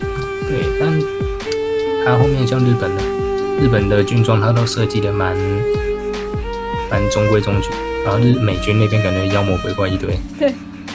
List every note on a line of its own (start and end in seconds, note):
0.00 1.43 G4
1.44 2.38 A4
2.38 4.76 G4
4.76 6.42 G#4
6.42 6.90 A#4
6.90 7.37 C5
7.39 8.33 A#4
8.33 10.00 D#5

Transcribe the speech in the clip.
对，但他后面像日本的，日本的军装它都设计的蛮蛮中规中矩，然后日美军那边感觉妖魔鬼怪一堆，对，